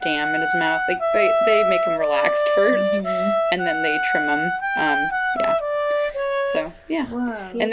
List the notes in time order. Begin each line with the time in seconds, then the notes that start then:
0.00 F#5
0.99 E5
1.99 D5
3.03 E5
3.57 F#5
4.60 G5
5.11 F#5
5.36 E5
5.60 D5
6.14 C#5